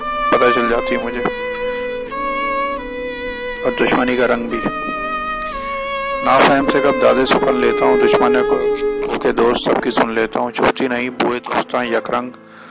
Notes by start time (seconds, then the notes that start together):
0.00 D5
0.72 C5
1.03 B4
2.10 C#5
2.77 B4
4.50 D#5
5.52 C#5
6.60 C5
7.24 G#4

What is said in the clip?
پتہ چل جاتی ہے مجھے۔ اور دشمنی کا رنگ بھی۔ نافہم سے کب دادے سخن لیتا ہوں، دشمن کو کے دوست سب کی سن لیتا ہوں۔ چھوٹی نہیں، بوئے دوستاں یک رنگ